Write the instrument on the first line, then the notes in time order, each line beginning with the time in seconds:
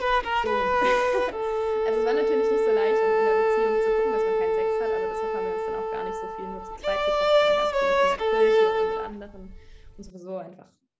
violin
0.00 B4
0.23 A#4
0.46 B4
1.31 A4
6.83 D5
7.72 C#5
8.18 A4